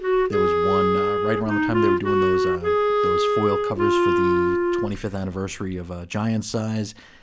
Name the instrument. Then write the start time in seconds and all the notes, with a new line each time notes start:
clarinet
0.00 F#4
0.29 G#4
1.45 D#4
1.71 F4
2.01 F#4
2.61 G#4
3.75 F4